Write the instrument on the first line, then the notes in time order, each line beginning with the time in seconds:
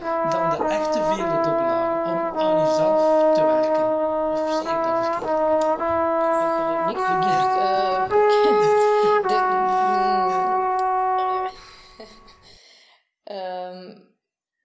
trombone
0.00 E4
0.62 D#4
1.18 E4
2.33 D#4
4.64 E4
5.22 D#4
5.78 E4
6.94 F#4
8.10 G#4
9.23 F#4